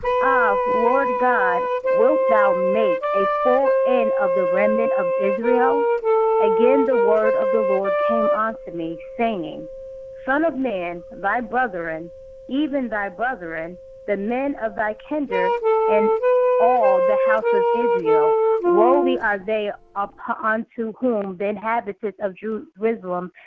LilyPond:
\new Staff \with { instrumentName = "saxophone" } { \time 4/4 \tempo 4 = 100 b'2. c''4~ | c''4 d''4 c''2~ | c''4 ais'4 a'4. ais'8 | c''4 d''4 c''2~ |
c''1~ | c''1~ | c''4. ais'8 a'4 b'4 | c''4 ais'4 a'4 f'4 | }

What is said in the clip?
Ah, Lord God, wilt thou make a full end of the remnant of Israel? Again the word of the Lord came unto me, saying, Son of man, thy brethren, even thy brethren, the men of thy kindred, and all the house of Israel, Woe are they unto whom the inhabitants of Jerusalem